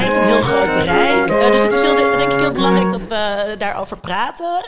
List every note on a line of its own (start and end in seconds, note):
0.00 0.44 G#3
0.00 0.44 D#4
0.00 0.45 C5
0.00 0.42 G#5
0.44 0.65 A#3
0.44 0.64 C#4
0.44 0.86 A#4
0.44 0.87 F#5
0.64 0.87 C4
0.64 0.85 D#4
0.86 1.29 C#4
0.86 1.08 F4
0.86 1.06 G#4
0.86 1.29 F5
1.06 1.29 F#4
1.06 1.26 A#4
1.26 1.70 G#3
1.26 2.51 G#4
1.26 1.68 C5
1.26 1.70 D#5
1.69 2.12 C#4
1.69 2.53 C#5
1.69 2.54 F5
2.13 2.55 C#3
2.51 2.99 F#3
2.51 2.93 F#4
2.51 2.97 C#5
2.58 3.00 A#4